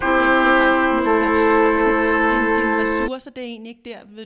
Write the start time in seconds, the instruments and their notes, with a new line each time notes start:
0.00 bassoon C4, clarinet E4, oboe G4, flute C5
1.04 bassoon A3, oboe A4